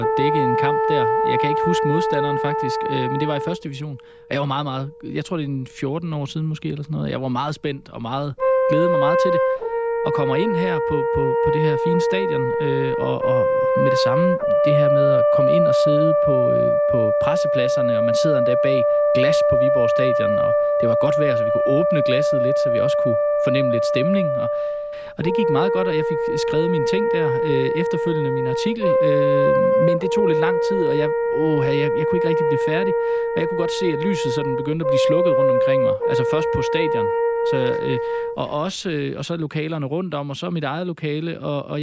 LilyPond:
\new Staff \with { instrumentName = "horn" } { \time 4/4 \tempo 4 = 50 a'2. ais'4~ | ais'2. c''4 | ais'2. c''4 | d''1~ |
d''1~ | d''4 ais'2. | c''4 ais'2.~ | ais'4 c''4 ais'2 | }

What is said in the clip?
at dække en kamp der. Jeg kan ikke huske modstanderen faktisk, øh, men det var i første division. Og jeg var meget, meget, jeg tror det er en 14 år siden måske, eller sådan noget. Jeg var meget spændt og meget, glædede mig meget til det. Og kommer ind her på, på, på det her fine stadion, øh, og, og og med det samme, det her med at komme ind og sidde på, øh, på pressepladserne, og man sidder endda bag glas på Viborg Stadion, og det var godt vejr, så vi kunne åbne glasset lidt, så vi også kunne fornemme lidt stemning, og og det gik meget godt, og jeg fik skrevet mine ting der, øh, efterfølgende min artikel, øh, men det tog lidt lang tid, og jeg, åh, jeg, jeg kunne ikke rigtig blive færdig. Og jeg kunne godt se, at lyset sådan begyndte at blive slukket rundt omkring mig. Altså først på stadion, så, øh, og også øh, og så lokalerne rundt om, og så mit eget lokale, og, og